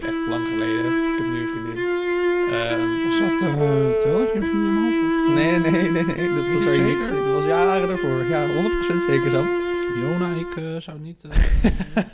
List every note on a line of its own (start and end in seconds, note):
0.01 1.75 E4
1.75 2.63 F4
2.69 3.57 E4
3.57 4.41 A3
4.41 6.17 E4
6.17 7.05 F4
7.09 7.94 G4
7.94 10.59 F4